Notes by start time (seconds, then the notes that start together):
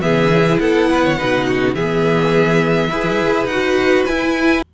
0.00 E3 B3 G#4 E5
0.33 E4
0.59 B3 A4 F#5
0.90 B4
1.04 C#5
1.17 B2 D#4 B4
1.47 F#4
1.74 E3 B3 G#4 E5
2.89 E4 G#4 B4
3.45 D#4 F#4 F#5
4.06 E4 G#5